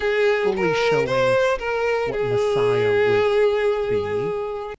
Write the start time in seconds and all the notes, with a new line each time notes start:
0.00 G#4
0.56 A#4
1.06 C5
1.59 A#4
2.11 G#4